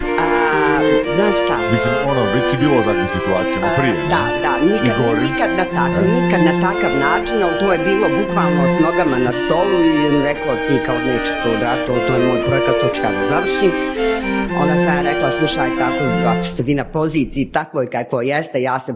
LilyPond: <<
  \new Staff \with { instrumentName = "violin" } { \time 4/4 \tempo 4 = 116 ais'4. c''8 d''4 f''4 | g''2. a''4~ | a''4 g''2 a''4~ | a''4 f''4 g''2 |
a''2 ais''2 | g''2. f''8 dis''8 | d''4 g''2 f''8 g''8 | a''4 g''4. f''4. | }
  \new Staff \with { instrumentName = "violin" } { \time 4/4 f'4 g'8 a'8 ais'4 c''4 | d''4 c''2. | d''2 c''2~ | c''2 d''4 c''4~ |
c''2 d''2 | ais'4 dis''4. d''8 c''4 | ais'8. gis'16 g'2 a'8 ais'8 | c''4 d''4 c''2 | }
  \new Staff \with { instrumentName = "viola" } { \time 4/4 d'4 dis'4 f'4. gis'8 | g'8 f'8 e'8 f'8 g'8 e'8 f'4~ | f'2 e'4 f'4~ | f'2. e'4 |
f'1 | dis'4 ais'4 dis'4 f'4~ | f'4 d'4 dis'4 c'4 | f'2 e'4 a'4 | }
  \new Staff \with { instrumentName = "cello" } { \time 4/4 ais4 dis4 ais4 a4 | b4 c'8 d'8 e'8 c'8 f'8 e'8 | d'8 c'8 ais4 c'4 f4~ | f4 a4 ais4 c'4 |
f4 f'8 dis'8 d'8 c'8 ais4 | dis'4. d'8 c'8 ais8 a4 | ais4 b4 c'4 a8 g8 | f4 ais4 c'4 f4 | }
>>